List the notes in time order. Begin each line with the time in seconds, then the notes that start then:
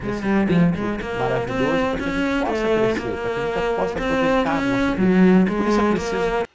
0.02 G#3
0.22 G3
0.49 F3
0.74 G#3
1.01 A#3
1.47 C4
1.99 C#4
2.46 A3
2.98 A#3
3.98 C4
4.46 C#4
4.97 F#3
5.48 G#3
5.97 A#3